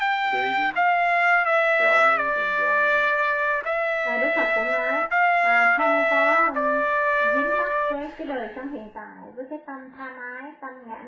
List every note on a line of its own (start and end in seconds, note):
0.00 0.72 G5
0.75 1.45 F5
1.45 2.17 E5
2.18 3.62 D5
3.65 5.09 E5
5.10 5.79 F5
5.79 6.51 E5
6.55 7.99 D5